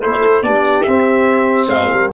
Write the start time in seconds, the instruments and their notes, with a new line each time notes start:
0.00 tuba A3, trombone E4, horn A4, trumpet C5
0.42 tuba B3, trombone D4, horn G4, trumpet D5
0.82 trombone C4, tuba C4, trumpet E5
1.68 tuba G#3, horn G#4, trumpet F5
1.91 tuba G3, horn A#4